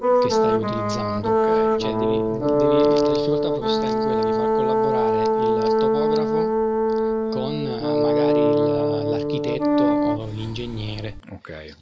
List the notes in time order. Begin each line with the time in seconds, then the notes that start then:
0.00 B3
0.28 A3
0.61 G#3
1.22 A3
1.79 A2
2.39 D3
3.60 A3
7.79 D3
9.58 D4